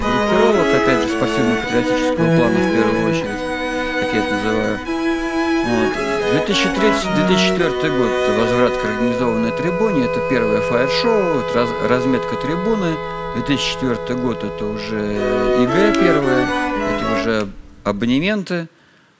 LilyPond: <<
  \new Staff \with { instrumentName = "violin" } { \time 4/4 \tempo 4 = 111 dis''4 e''4 fis''2 | gis''2 fis''2~ | fis''4 gis''2. | fis''8 e''8 dis''8 e''8 dis''2~ |
dis''4 e''2.~ | e''1~ | e''1 | dis''4 e''4 fis''4 e''4 | }
  \new Staff \with { instrumentName = "violin" } { \time 4/4 b'8 ais'8 gis'4 cis''4 b'4~ | b'1~ | b'2. e''8 dis''8 | cis''8 b'8 ais'4 b'2~ |
b'1~ | b'1~ | b'1~ | b'4 a'8 g'8 fis'8 b'4 cis''8 | }
  \new Staff \with { instrumentName = "viola" } { \time 4/4 gis'8 fis'8 e'2 dis'4 | e'2 dis'2~ | dis'4 e'4. fis'8 gis'4 | cis'4 fis'2.~ |
fis'4 gis'2.~ | gis'1~ | gis'1 | fis'4 e'4 d'4. cis'8 | }
  \new Staff \with { instrumentName = "cello" } { \time 4/4 gis4 cis'8 b8 a4 b4 | e8 fis8 gis8 e8 b2~ | b4 e'4. dis'8 cis'8 b8 | ais8 gis8 fis4 b2~ |
b4 e2.~ | e1~ | e1 | b4 cis'4 d'8 b8 gis8 ais8 | }
>>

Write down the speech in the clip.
группировок, опять же, спортивно-патриотического плана в первую очередь, как я это называю. Вот. 2003-2004 год возврат к организованной трибуне, это первое фаер-шоу, раз, разметка трибуны. 2004 год это уже ИГ первое, это уже абонементы,